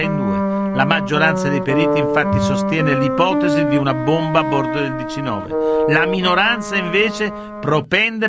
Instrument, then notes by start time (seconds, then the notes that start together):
bassoon
0.01 G3
1.12 F#3
1.66 D3
2.21 G3
2.76 C4
3.29 D4
3.85 D#4
5.48 D#3
6.20 G#3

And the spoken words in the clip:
in due. La maggioranza dei periti infatti sostiene l'ipotesi di una bomba a bordo del 19. La minoranza invece propende